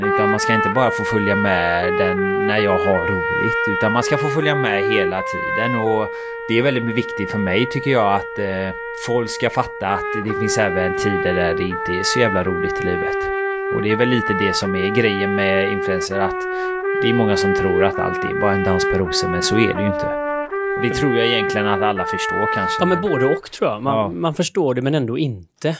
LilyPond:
\new Staff \with { instrumentName = "trumpet" } { \time 4/4 \tempo 4 = 82 g'8 a'8 ais'4. gis'8 g'8 gis'8 | ais'4. gis'8 g'4 c''4 | ais'1~ | ais'4. gis'8 g'2 |
a'4 g'2 a'4 | g'2 fis'4 g'4~ | g'8 fis'8 g'4 fis'4 d'4 | g'2 a'4. g'8 | }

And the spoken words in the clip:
Utan man ska inte bara få följa med den när jag har roligt. Utan man ska få följa med hela tiden. Och det är väldigt viktigt för mig tycker jag att eh, folk ska fatta att det finns även tider där det inte är så jävla roligt i livet. Och det är väl lite det som är grejen med influencer att det är många som tror att allt är bara en dans på rosor men så är det ju inte. Och det tror jag egentligen att alla förstår kanske. Ja, men både och tror jag. Man, Ja. man förstår det men ändå inte.